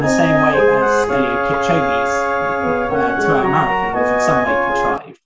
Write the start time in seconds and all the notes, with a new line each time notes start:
0.00 C4 D#4 D#5 G#5
0.53 G#3 G#4 C5
0.79 F#5
1.07 C#4 C#5 F5
2.63 B3
2.88 A#3 C#4 F#5
3.16 G#3
3.40 F#3 F#4 A#5
3.67 A#4
3.93 B3 D#5 G#5
4.45 C#4 F4 C#5
4.69 G#4